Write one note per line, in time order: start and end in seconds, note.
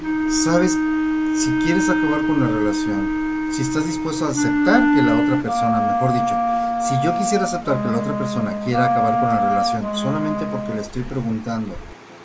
0.00 4.33 D#4
4.33 5.42 D4
5.44 7.63 A#3
7.63 8.71 G#3
8.71 9.79 A#3
9.79 10.88 G#3